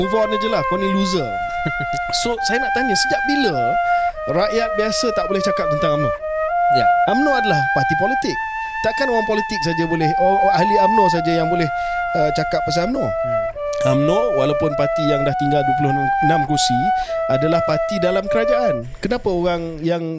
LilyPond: \new Staff \with { instrumentName = "flute" } { \time 4/4 \tempo 4 = 102 c''2 f''2 | g''2 f''4 dis''4~ | dis''4 d''4. dis''8 f''4 | g''2 a''2~ |
a''4 g''4 a''4 f''4~ | f''2 e''4 d''4~ | d''4 e''4 fis''4 g''4 | fis''4 e''2 d''4 | }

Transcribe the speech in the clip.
Move on je lah, kau ni loser. so, saya nak tanya, sejak bila rakyat biasa tak boleh cakap tentang UMNO? ya. UMNO adalah parti politik. Takkan orang politik saja boleh, oh, oh, ahli UMNO saja yang boleh uh, cakap pasal UMNO. Hmm. UMNO walaupun parti yang dah tinggal 26 kursi adalah parti dalam kerajaan. Kenapa orang yang